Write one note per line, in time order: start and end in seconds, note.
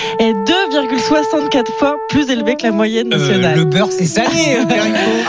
0.00 2.32 A4
2.35 2.60 D4
2.60 2.89 E4
2.93 4.09 F#4
4.09 5.22 E4